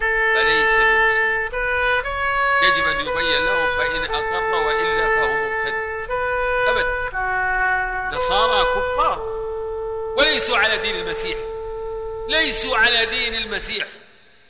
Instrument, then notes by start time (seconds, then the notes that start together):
oboe
0.00 A4
1.52 B4
2.03 C#5
3.05 B4
4.08 A4
6.08 B4
7.12 F#4
8.14 B4
9.15 A4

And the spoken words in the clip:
فليس بمسلم. يجب أن يبين لهم فإن أقر وإلا فهو مرتد. أبد. نصارى كفار وليسوا على دين المسيح. ليسوا على دين المسيح.